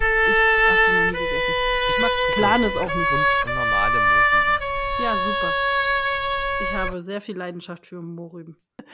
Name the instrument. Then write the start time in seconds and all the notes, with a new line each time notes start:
oboe
0.00 A4
1.13 B4
2.87 C#5
3.46 D5
4.59 C#5